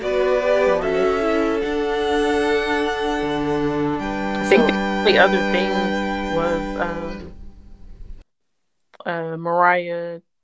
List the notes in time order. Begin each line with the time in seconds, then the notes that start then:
0.00 B3 F#4 B4 D5
0.42 G4
0.79 C#4 F#4 A4 E5
1.20 E4
1.60 D4 F#5
3.22 D3
3.98 G3 B4 G5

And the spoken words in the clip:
Right. I think So- the only other thing was um uh Mariah,